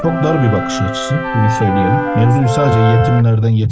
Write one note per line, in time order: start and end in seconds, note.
0.00 0.80 C3
0.00 1.62 C4
0.00 2.42 G4
0.00 1.21 E5
0.82 1.62 C4
1.22 1.62 A5
1.62 2.43 B3
1.62 2.44 D4
1.62 2.02 G5
2.04 2.23 F5
2.23 2.41 G5
2.41 3.22 A3
2.41 3.22 A4
2.41 3.22 C5
2.41 3.21 F5